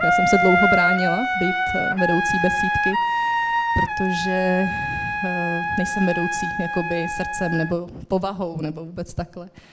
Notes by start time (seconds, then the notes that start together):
0.00 F5
0.97 F#5
1.97 G#5
2.93 A#5
3.87 G#5